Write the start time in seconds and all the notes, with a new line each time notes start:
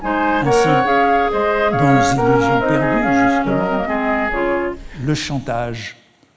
0.00 G#3 D#4 C5 G#5
0.43 A#3 A#4 C#5 F#5
0.64 C4
0.83 C#4 G#4 F5
1.32 G#3 C5 D#5
1.71 C#4 C#5 F5
2.15 A#3 C#4 A#4 F#5
2.39 F5
2.58 C4 D#4 D#5
2.80 G#4
3.00 C#4 F5
3.44 F#3 A#4 D#5
3.68 C4
3.77 A#3
3.86 G#3 C4 G#4
4.30 C#3 F4 C#5